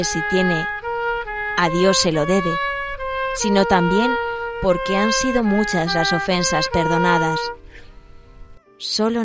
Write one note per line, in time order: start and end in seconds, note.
0.00 0.82 G#4
0.82 1.25 A#4
1.25 1.64 G#4
1.64 2.07 C5
2.13 2.98 C#5
2.98 3.39 C5
3.39 4.68 A#4
4.68 5.43 C5
5.43 5.85 G#4
5.85 6.28 G4
6.29 6.71 C5
6.71 7.56 A#4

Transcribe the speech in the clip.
es y tiene a Dios se lo debe, sino también porque han sido muchas las ofensas perdonadas solo